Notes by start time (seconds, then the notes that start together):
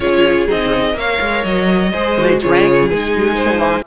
0.00 C#4 F4 G#4 C#5
0.48 C4 D#4 D#5
0.93 A#3 A#4 C#5 F5
1.21 G#3
1.44 F#3 D#5
1.92 G#3 G#4 C5
2.17 F#4
2.41 C#3 F4 G#4 C#5
2.90 G#3 D#4 G#5
3.34 C5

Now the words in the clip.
spiritual drink. For they drank from the spiritual rock